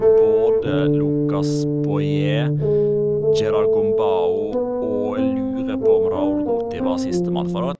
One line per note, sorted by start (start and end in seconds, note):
0.00 0.62 A3
0.65 2.58 D3
2.60 3.21 G#3
3.21 4.50 A3
4.51 5.16 B3
5.16 5.80 C4
5.81 6.13 A3
6.14 6.45 D4
6.45 6.78 A#3
6.79 7.09 C4
7.09 7.74 F3